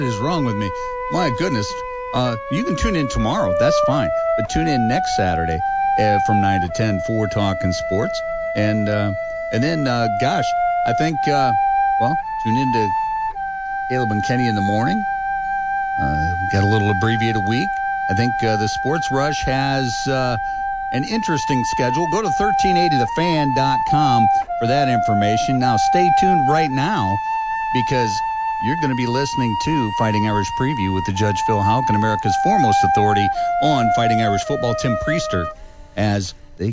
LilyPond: \new Staff \with { instrumentName = "flute" } { \time 4/4 \tempo 4 = 54 b'2 cis''4 d''8 e''8 | fis''4 g''4 e''2~ | e''4 f''4 g''4 a''4 | g''1~ |
g''2. a''4 | g''8. ais''16 a''8 g''8 f''4 g''4 | a''2 ais''2 | a''4 g''4 f''4 dis''4 | }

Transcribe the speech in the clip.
is wrong with me? My goodness. Uh, you can tune in tomorrow. That's fine. But tune in next Saturday uh, from nine to ten for talking sports. And uh, and then, uh, gosh, I think uh, well, tune in to Caleb and Kenny in the morning. Uh, we got a little abbreviated week. I think uh, the Sports Rush has uh, an interesting schedule. Go to 1380thefan.com for that information. Now, stay tuned right now because you're going to be listening to Fighting Irish Preview with the Judge Phil Houck and America's foremost authority on Fighting Irish football, Tim Prister, as they